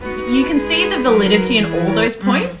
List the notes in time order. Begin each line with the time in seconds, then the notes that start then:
0.00 B3 D#4 F#4 B4
0.26 A#3
0.37 B3
0.53 G#3 G#4
1.04 F#3 A#4
1.55 E3 E4 G#4
1.85 A#4 C#5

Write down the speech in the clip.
you can see the validity in all those points.